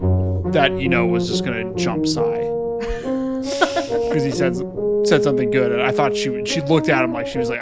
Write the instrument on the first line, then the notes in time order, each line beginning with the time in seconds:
tuba
0.00 F#2
0.43 F#3
0.84 F3
1.31 F#3
1.74 F3
1.91 D#3
2.16 A#3
3.04 C4
3.44 C#4
3.89 A#3
4.34 F3
4.53 F#3
4.76 G#3
6.49 C#4
6.71 D#4
6.91 E4
7.11 C#4
7.34 A#3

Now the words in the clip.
that you know was just gonna jump Sai because he said said something good, and I thought she she looked at him like she was like,